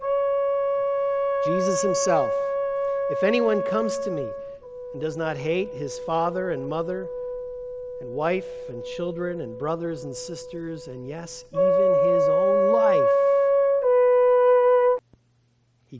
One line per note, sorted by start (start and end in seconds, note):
0.00 4.61 C#5
4.61 11.53 B4
11.53 13.82 C#5
13.82 14.97 B4